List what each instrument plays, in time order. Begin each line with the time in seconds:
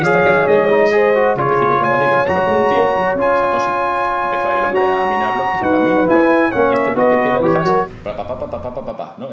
0.00 tuba F3, trombone G#4, horn C#5, trumpet F5
0.23 tuba F#3
0.46 tuba G#3, trumpet D#5
0.69 trombone D#4
0.91 trombone G#4, horn C5
1.14 trombone F#4
1.36 tuba C#3, trombone F4, horn G#4, trumpet C#5
1.82 horn C#5, trumpet G#5
2.26 tuba F#3, trombone F#4, trumpet A#5
2.48 tuba G#3
2.74 tuba A#3
2.95 tuba F#3
3.14 tuba C#4, trombone F4, trumpet G#5
4.71 tuba F#4, trombone F#4, trumpet A#5
5.61 tuba D#4, horn B4, trumpet F#5
6.06 trombone E4, tuba E4, trumpet G#5
6.49 tuba A#3, trombone C#4, horn C#5, trumpet F#5
6.73 trumpet E5
6.94 tuba B3, trombone F#4, horn B4, trumpet D#5
7.40 tuba E3, trombone G4, trumpet C#5
7.64 tuba F#3, trombone F#4, horn A#4